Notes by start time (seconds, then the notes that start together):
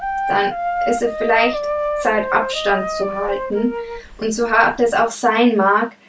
0.00 G5
0.50 F5
1.02 D#5
1.52 D5
2.03 C5
2.53 D#5
3.03 D5
3.27 C5
3.53 A#4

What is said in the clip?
dann ist es vielleicht Zeit Abstand zu halten. Und so hart es auch sein mag,